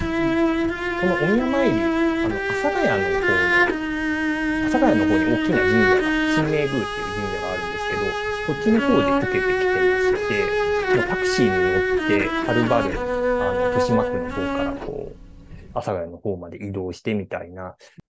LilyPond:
\new Staff \with { instrumentName = "cello" } { \time 4/4 \tempo 4 = 130 e'4. f'4. e'4~ | e'4 g'2 f'4 | dis'1 | fis'4 dis'4 gis'2~ |
gis'2. cis'4 | fis'2 gis'4. fis'16 f'16 | fis'2 dis'8 e'8 dis'8 cis'8 | b2. cis'4 | }